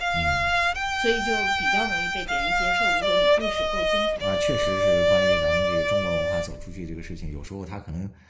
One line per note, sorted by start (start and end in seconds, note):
0.00 0.74 F5
0.74 2.26 G5
2.28 3.01 F5
3.01 3.39 D5
3.40 4.16 D#5
4.20 6.48 D5